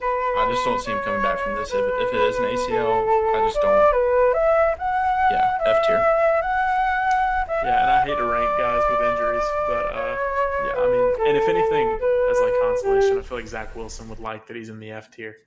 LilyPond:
\new Staff \with { instrumentName = "flute" } { \time 4/4 \tempo 4 = 145 b'2 cis''2 | b'2~ b'8 a'4.~ | a'8 d''4 b'4 e''4 fis''8~ | fis''4. e''2 fis''8~ |
fis''2 e''8 fis''4 d''8~ | d''1 | cis''2 b'4 a'4~ | a'4 b'2 g'4 | }